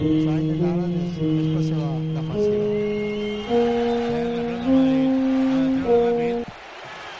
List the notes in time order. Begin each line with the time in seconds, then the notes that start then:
0.00 D#3
0.58 F3
1.16 D#3
2.32 G#3
3.47 A#3
4.64 C4
5.84 A#3